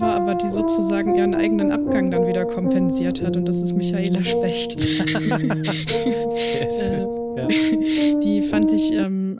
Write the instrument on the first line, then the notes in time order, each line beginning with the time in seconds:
tuba
0.00 F4
0.54 E4
1.06 F4
1.33 E4
1.58 D4
1.86 C4
2.12 A#3
2.63 C4
3.21 F3
4.25 A#3
4.75 D#3
5.89 A#3
7.43 D#4
7.96 D4
8.51 D#4